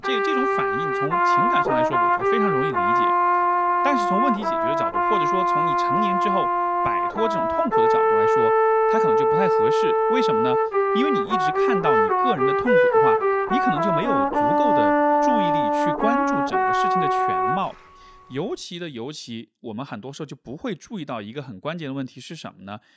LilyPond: \new Staff \with { instrumentName = "trombone" } { \time 4/4 \tempo 4 = 109 g'2 f'4 dis'8 f'8 | g'4 f'2. | e'4 f'2.~ | f'4 e'4 a'2~ |
a'2.~ a'8 g'8~ | g'8 fis'8 g'8 a'8 fis'8 g'8 b'8 a'8 | g'8 fis'8 e'8 cis'8 d'2~ | d'4 cis'4 fis'2 | }